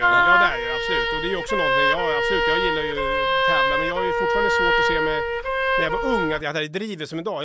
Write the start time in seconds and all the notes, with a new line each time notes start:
0.00 F4
0.49 A#4
1.48 C5
1.96 A#4
2.96 C5
3.95 A#4
5.43 C5
5.88 A#4